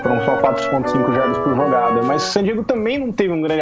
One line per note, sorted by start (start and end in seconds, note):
0.00 0.82 A#3
0.00 0.77 C#4
0.00 0.77 C#5
0.00 0.42 F#5
0.43 0.82 E5
0.81 1.60 B3
0.81 1.19 D4
0.81 1.19 F#4
0.81 1.58 D5
1.19 1.58 E4
1.19 1.57 G#4
1.57 2.37 F#3
1.57 2.35 F#4
1.57 2.34 A#4
1.57 2.35 C#5